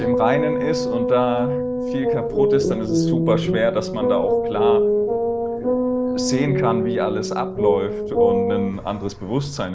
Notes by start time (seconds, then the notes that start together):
0.00 B3
2.03 A#3
2.33 G#3
2.63 F#3
2.87 E3
3.45 F#3
3.99 B3
4.25 A#3
4.53 G#3
5.07 A#3
5.63 B3
6.45 F#3
7.56 G#3
8.13 A#3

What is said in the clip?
im Reinen ist und da viel kaputt ist, dann ist es super schwer, dass man da auch klar sehen kann, wie alles abläuft und ein anderes Bewusstsein